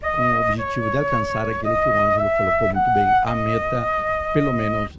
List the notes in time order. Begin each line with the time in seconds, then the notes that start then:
0.02 D#5
0.57 C#5
1.63 D#5
2.17 E5
2.73 F#5
3.25 D#5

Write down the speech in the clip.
com o objetivo de alcançar aquilo que o Ângelo colocou muito bem, a meta, pelo menos,